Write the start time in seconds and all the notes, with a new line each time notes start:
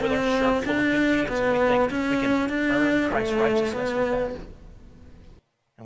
0.00 C4
0.64 D4
1.28 B3
1.90 C#4
2.49 D4
3.13 A3
3.72 B3